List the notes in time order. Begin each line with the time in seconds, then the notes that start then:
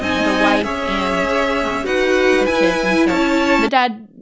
0.00 C4 D#4 D#5 G#5
0.63 C#4 G#4 C#5 E5
1.83 D#4 F#4 B4 F#5
2.45 E4 G#5
3.07 C#4 C#5 A5